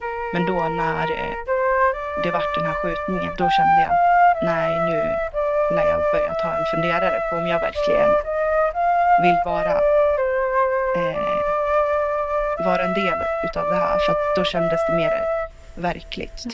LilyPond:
\new Staff \with { instrumentName = "flute" } { \time 4/4 \tempo 4 = 124 ais'2. c''4 | d''2. g''4 | f''4 e''2 d''4~ | d''4 e''2. |
d''4 dis''4 f''4. dis''8 | d''4 c''2 d''4~ | d''2 e''2 | d''2 e''2 | }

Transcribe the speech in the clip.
Men då när eh, det vart den här skjutningen, då kände jag att nej, nu lär jag börja ta en funderare på om jag verkligen vill vara eh, vara en del utav det här. För att då kändes det mer verkligt, Mm.